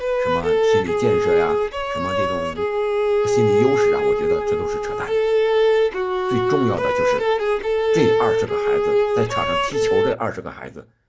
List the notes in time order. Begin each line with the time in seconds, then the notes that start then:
0.00 B4
0.43 A4
0.86 G#4
1.71 C#5
2.55 G#4
5.07 A4
5.93 F#4
6.77 B4
7.19 A4
7.39 G#4
7.62 A4
8.48 G#4
9.29 C#5
9.73 A4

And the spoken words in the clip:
什么心理建设呀，什么这种心理优势啊，我觉得这都是扯淡的。最重要的就是这二十个孩子在场上踢球，这二十个孩子，